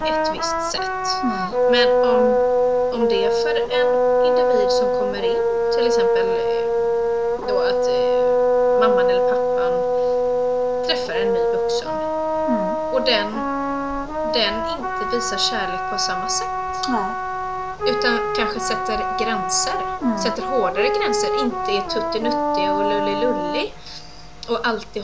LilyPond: \new Staff \with { instrumentName = "trombone" } { \time 4/4 \tempo 4 = 81 dis'8 e'8 fis'4 b2 | ais4 b2 ais4~ | ais2 b2~ | b2. ais4 |
dis'2 cis'4 dis'8 e'8 | fis'1 | gis'4 fis'2 e'8 fis'8 | gis'4 fis'8 e'8 d'2 | }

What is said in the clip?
ett visst sätt. Mm. Men om, om det för en individ som kommer in, till exempel eh, då att eh, mamman eller pappan träffar en ny vuxen Mm. och den, den inte visar kärlek på samma sätt Nej. utan kanske sätter gränser, Mm. sätter hårdare gränser, inte är tuttinuttig och lullilullig och alltid